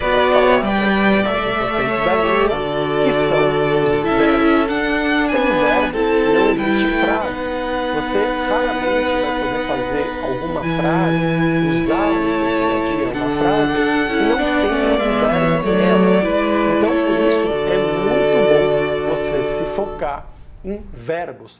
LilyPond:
<<
  \new Staff \with { instrumentName = "violin" } { \time 4/4 \tempo 4 = 96 d''4 g''4 e''2 | d''2~ d''8 e''4 fis''8~ | fis''8 gis''4 a''4 g''4 fis''8~ | fis''1~ |
fis''4 gis''2 a''4~ | a''4 fis''2. | e''4 d''2 cis''4 | d''1 | }
  \new Staff \with { instrumentName = "violin" } { \time 4/4 b'8 cis''8 d''2 cis''4 | a'1~ | a'8 b'4 a'4 b'4.~ | b'1~ |
b'2. cis''4~ | cis''4 a'2 d''4~ | d''8 cis''4. b'4 a'4~ | a'1 | }
  \new Staff \with { instrumentName = "viola" } { \time 4/4 fis'4 b'4 a'4. g'8 | fis'2~ fis'8 e'4 d'8~ | d'4. e'2 dis'8~ | dis'1~ |
dis'4 e'2.~ | e'4 d'4. e'8 d'8 cis'8 | b4 a4 e'2 | fis'1 | }
  \new Staff \with { instrumentName = "cello" } { \time 4/4 b4 g4 a2 | d2~ d8 cis'4 d'8~ | d'8 b4 c'4 g8 a8 b8~ | b1~ |
b4 e2 a4~ | a4 d4 d'8 cis'8 b8 a8 | gis8 e8 fis4 gis4 a4 | d1 | }
>>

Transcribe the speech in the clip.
nas palavras mais importantes da língua, que são os verbos. Sem verbo não existe frase. Você raramente vai poder fazer alguma frase, usar no seu dia a dia uma frase que não tenha um verbo nela. Então, por isso, é muito bom você se focar em verbos,